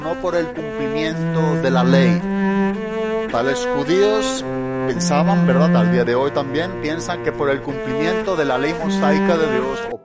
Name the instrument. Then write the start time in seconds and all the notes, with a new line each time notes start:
cello
0.00 C4
0.28 B3
0.57 A3
1.11 E3
1.65 F3
2.20 G3
2.74 A3
3.32 B3
3.86 C4
4.40 C3
4.94 F3
6.03 A#2
7.71 A3
8.25 A#3
8.82 G3
9.35 A3
9.63 A#3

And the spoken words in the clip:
no por el cumplimiento de la ley. Tales judíos pensaban, ¿verdad? Al día de hoy también piensan que por el cumplimiento de la ley mosaica de Dios o